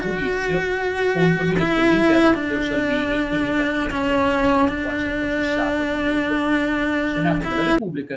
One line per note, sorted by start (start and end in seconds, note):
0.00 1.56 F#4
1.58 2.34 E4
2.34 3.90 D4
3.90 4.68 C#4
4.68 7.41 D4
7.44 7.79 E4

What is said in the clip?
giudizio contro il ministro dell'Interno Matteo Salvini, quindi praticamente non, non può essere processato al momento. Senato della Repubblica